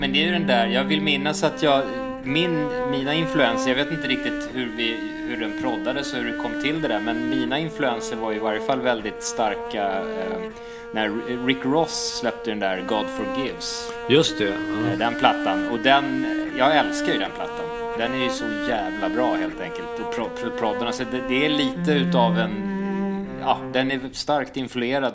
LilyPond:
\new Staff \with { instrumentName = "cello" } { \time 4/4 \tempo 4 = 80 g2 c'4 b4 | c'4 d'4 dis'2 | d'4 dis'4 a2 | ais4 a4 ais2~ |
ais4 c'4 ais4 dis'4 | d'4 dis'4 d'4 ais4 | c'8 d'8 dis'4 ais4 b4 | c'4 f4 g4 c4 | }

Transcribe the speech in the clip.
Men det är ju den där, jag vill minnas att jag, min, mina influenser, jag vet inte riktigt hur, vi, hur den proddades och hur det kom till det där, men mina influenser var i varje fall väldigt starka eh, när Rick Ross släppte den där God Forgives, Just det. Ja. eh, den plattan. Och den, jag älskar ju den plattan. Den är ju så jävla bra helt enkelt. Och pro, pro, proddarna, så det, det är lite utav en, ja, den är starkt influerad